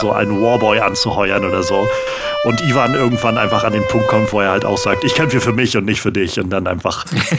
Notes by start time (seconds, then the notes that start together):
0.00 B4
1.27 C5
2.19 D5
2.48 E5
3.10 D5
3.68 C5
4.33 B4